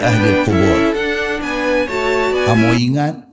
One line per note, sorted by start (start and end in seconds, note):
0.00 0.48 B3
0.00 0.47 D4
0.00 0.46 B4
0.00 0.49 G5
0.48 0.94 C#4
0.48 0.95 E4
0.48 1.41 A4
0.48 0.94 E5
0.94 1.40 D4
0.94 1.87 D4
0.94 1.40 F#5
1.41 1.87 B3
1.41 1.86 B4
1.41 1.88 G#5
1.86 2.31 A3
1.86 2.56 F#4
1.86 2.31 C#5
1.86 2.34 A5
2.31 2.54 B3
2.31 2.54 D5
2.31 2.78 G#5
2.56 2.78 C#4
2.56 2.78 E4
2.56 2.78 E5